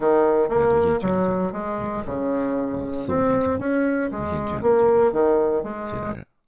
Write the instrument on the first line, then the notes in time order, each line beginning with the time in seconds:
bassoon
0.00 D#3
0.48 A#3
1.01 F#3
1.52 G#3
2.06 C#3
3.07 C4
3.59 C#4
4.11 G#3
4.61 A#3
5.12 D#3
5.63 G#3